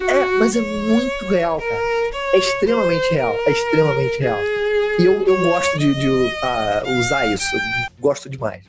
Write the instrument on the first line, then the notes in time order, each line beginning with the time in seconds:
violin
0.00 F#4
0.52 C#5
1.58 A#4
2.12 C#5
2.66 C5
3.16 A#4
4.20 G#4
5.27 C#5
5.78 D#5
6.84 F5
7.39 G5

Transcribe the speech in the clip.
É, mas é muito real, cara. É extremamente real. É extremamente real. E eu, eu gosto de, de uh, usar isso. Eu gosto demais.